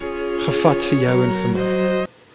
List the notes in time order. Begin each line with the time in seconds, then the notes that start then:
0.00 C#4 F4 G#4 C#5
1.02 F#3 F#4 A#4
1.54 C5 D#5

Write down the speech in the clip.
gevat vir jou en vir my.